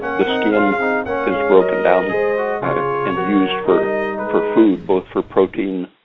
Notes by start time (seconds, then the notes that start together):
0.00 A#3 C#4 A#4 F#5
0.25 C4 D#4
0.51 C#4 F4 G#4 F5
0.78 C4 D#4
1.04 A#3 C#4 C#5 F#5
1.30 G#3 F5
1.56 F#3 A#4 D#5
1.84 C5
1.99 A#4
2.08 G#3 G#4 C5
2.37 F#4
2.59 C#3 F4 G#4 C#5
3.14 F#3 F#4 A#4
3.64 G3 D#4 D#5
4.17 G#3 G#4 B4